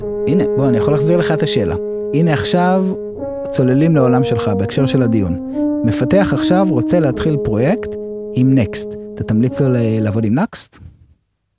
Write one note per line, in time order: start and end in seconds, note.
0.00 3.14 G#3
3.17 3.93 C#4
3.93 4.72 A#3
4.75 5.53 C4
5.53 6.32 D4
6.32 7.11 D#4
7.13 9.47 G#3
9.47 10.26 C#4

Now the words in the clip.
הנה, בוא, אני יכול להחזיר לך את השאלה. הנה עכשיו צוללים לעולם שלך בהקשר של הדיון. מפתח עכשיו רוצה להתחיל פרויקט עם נקסט. אתה תמליץ לו לעבוד עם נקסט?